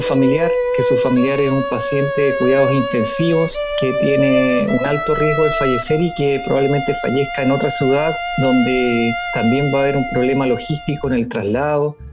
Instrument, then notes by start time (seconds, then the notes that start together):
violin
0.00 B4
1.16 C#5
3.53 D5
4.67 E5
5.86 F5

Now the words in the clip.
familiar, que su familiar es un paciente de cuidados intensivos, que tiene un alto riesgo de fallecer y que probablemente fallezca en otra ciudad donde también va a haber un problema logístico en el traslado,